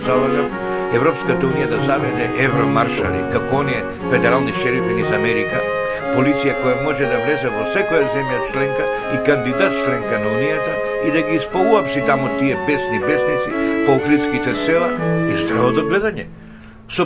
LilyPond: <<
  \new Staff \with { instrumentName = "trumpet" } { \time 4/4 \tempo 4 = 120 gis'4 ais'2. | gis'2 fis'2 | cis''2 dis''2 | f''2 g''4 gis''4 |
ais''4 gis''4. fis''8 e''4 | dis''2. e''4~ | e''4 a''4 d''4 e''4 | fis''4 e''4 d''4 cis''4 | }
  \new Staff \with { instrumentName = "horn" } { \time 4/4 dis'8 f'8 fis'2.~ | fis'4 f'4 cis'2 | gis'4 ais'2 c''4 | cis''2. dis''4~ |
dis''8 cis''8 c''4 dis''4 cis''4 | c''2. cis''4~ | cis''2 b'4 a'4~ | a'4 b'4 a'8 gis'8 a'4 | }
  \new Staff \with { instrumentName = "viola" } { \time 4/4 b4 cis'2 dis'4~ | dis'4 cis'8 b8 ais2 | cis'4 fis'2 gis'4~ | gis'2 ais'4 gis'4~ |
gis'8 g'8 gis'2.~ | gis'1 | cis'4 fis'2 e'4 | d'4. b8 e'2 | }
  \new Staff \with { instrumentName = "double bass" } { \time 4/4 gis4 fis4. f8 dis8 cis8 | b,4 cis4 fis,4 fis4 | f4 fis8 f8 dis4 gis4 | cis'4 c'4 ais4 c'8 gis8 |
dis'4 gis4 c'4 cis'4 | gis2. cis'4 | a8 gis8 fis4 b4 cis'4 | d'4 gis4 e4 a4 | }
>>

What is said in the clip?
залагав Европската Унија да заведе евромаршали, како оние федерални шерифи низ Америка, полиција која може да влезе во секоја земја членка и кандидат членка на Унијата и да ги испоуапси таму тие бесни бесници по охридските села и здраво догледање. Со